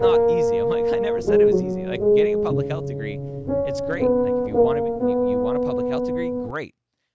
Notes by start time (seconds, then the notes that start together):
0.00 A#3
1.26 G#3
1.50 F#3
2.00 G#3
2.49 C#3
3.47 C#4
4.00 B3
4.54 A#3
5.00 B3